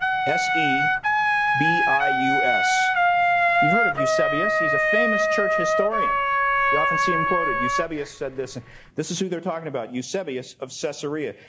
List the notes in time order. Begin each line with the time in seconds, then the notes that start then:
0.00 F#5
1.03 G#5
2.00 F#5
2.95 F5
3.96 D#5
5.91 C#5